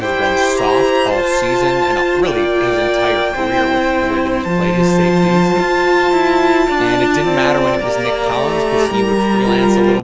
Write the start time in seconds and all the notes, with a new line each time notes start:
0.00 E4 G4 C5 G5
0.56 A#5
1.11 F4 A5
2.22 A#3 D5 G5
3.33 C4 E4 C5
4.44 F3 F4 A5
5.59 F4
6.12 E4
6.68 D4 D5
7.24 C4
7.80 A#3 G4 A#5
8.34 A3
8.89 G3 A#4
9.45 F4